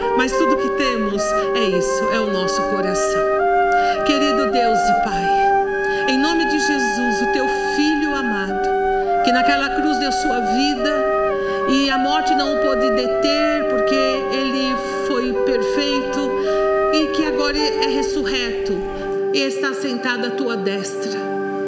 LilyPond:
\new Staff \with { instrumentName = "flute" } { \time 4/4 \tempo 4 = 106 ais'8 c''8 cis''4 dis''8 cis''8 c''4 | cis''4 dis''4 f''4 dis''4 | f''4 g''4 gis''2~ | gis''2. fis''4 |
f''4 fis''2 dis''4 | cis''4 fis''4 dis''4 e''4 | dis''4 cis''2 b'4~ | b'4 dis''4 cis''8 b'8 a'4 | }